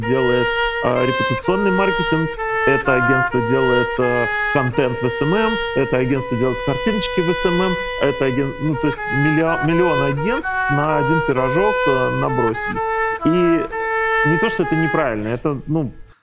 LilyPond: \new Staff \with { instrumentName = "oboe" } { \time 4/4 \tempo 4 = 127 ais'2 c''4 ais'4~ | ais'4 a'4 f'4 ais'4~ | ais'8 gis'4. ais'2~ | ais'4 b'2.~ |
b'2~ b'8 ais'8 gis'4 | fis'8 b'4 ais'8 fis'4 ais'4 | b'2 a'8 gis'8 a'4 | e'4 a'2 gis'4 | }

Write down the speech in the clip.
делает а, репутационный маркетинг, это агентство делает а, контент в SMM, это агентство делает картиночки в SMM, это аген... ну, то есть миллион, миллион агентств на один пирожок а, набросились. И не то, что это неправильно, это, ну,